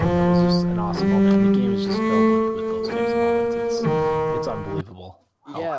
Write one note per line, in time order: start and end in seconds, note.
0.00 0.96 F3
0.98 1.93 G3
1.93 2.89 A3
2.90 3.84 A#3
3.84 4.81 D#3